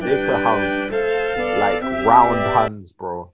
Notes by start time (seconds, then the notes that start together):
0.00 G3 D4 B4 G5
0.89 A3 A4 C5 F5
1.36 B3 D5
1.80 C4 G4 E5
2.26 B3 D5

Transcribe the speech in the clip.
They could have like round hands, bro.